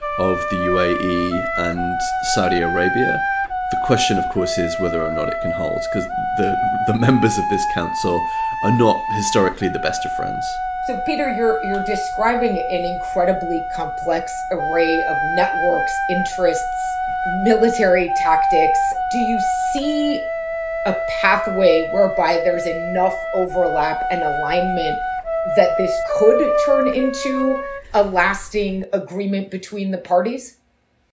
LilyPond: \new Staff \with { instrumentName = "flute" } { \time 4/4 \tempo 4 = 69 d''4. e''8 fis''4 g''4 | fis''4 e''2 fis''4 | gis''4 a''2 fis''4~ | fis''1~ |
fis''8. g''2 fis''4~ fis''16~ | fis''8. g''4 fis''4 e''4~ e''16~ | e''2. fis''4~ | fis''4 e''4 d''4 cis''4 | }